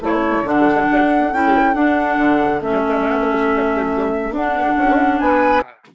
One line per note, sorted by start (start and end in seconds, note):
0.00 0.43 A3
0.00 0.45 E4
0.00 5.20 A4
0.00 0.48 C#5
0.44 0.87 D3
0.44 1.31 D4
0.44 1.33 F#5
0.90 1.32 D4
1.32 1.74 C#4
1.32 1.74 E4
1.32 1.74 G5
1.74 2.60 D4
1.74 2.17 D4
1.74 2.60 F#5
2.17 2.60 D3
2.61 4.31 A3
2.61 4.33 C#4
2.61 4.34 E5
4.31 4.74 D4
4.31 5.62 D4
4.31 5.19 F#5
4.76 5.19 C#4
5.19 5.62 B3
5.19 5.62 B4
5.19 5.62 G#5